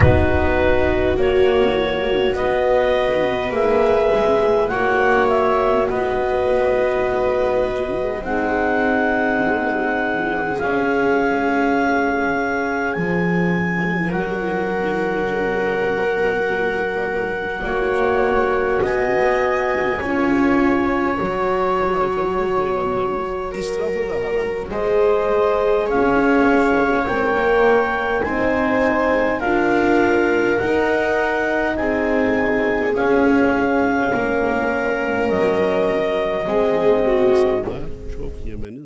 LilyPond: <<
  \new Staff \with { instrumentName = "clarinet" } { \time 4/4 \tempo 4 = 51 b'4 cis''4 dis''4 e''4 | fis''8 e''8 dis''2 fis''4~ | fis''4 f''2 gis''4 | fis''1 |
gis''2 ais''2~ | ais''4 dis''4 f''4 g''4 | gis''4 f''4 fis''4 gis''4 | f''2 dis''2 | }
  \new Staff \with { instrumentName = "viola" } { \time 4/4 fis'2 b'2 | cis''4 b'2 gis'4~ | gis'1 | ais'2. cis''4 |
dis''4 cis''2. | ais'4 c''4 cis''2 | c''4 ais'2 gis'4~ | gis'4 ais'2 gis'8 fis'8 | }
  \new Staff \with { instrumentName = "horn" } { \time 4/4 dis'4 fis'2 gis'4 | fis'2. dis'4~ | dis'4 cis'2.~ | cis'2. fis'4~ |
fis'4 f'4 fis'2~ | fis'4 gis'2 ais'4 | dis'4 f'4 dis'2 | cis'2. c'4 | }
  \new Staff \with { instrumentName = "double bass" } { \time 4/4 b4 ais4 b4 ais8 gis8 | ais4 b2 c'4~ | c'4 cis'2 f4 | fis2. ais4 |
b4 cis'4 fis2~ | fis4 gis4 cis'4 c'16 ais8. | c'4 d'4 dis'4 c'4 | cis'4 ais4 fis4 gis4 | }
>>